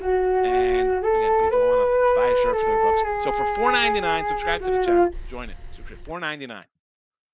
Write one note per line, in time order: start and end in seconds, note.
0.00 1.02 F#4
1.02 1.50 A4
1.50 2.52 B4
2.52 3.04 A4
3.04 4.58 G#4
4.60 4.85 F#4
4.85 5.11 F4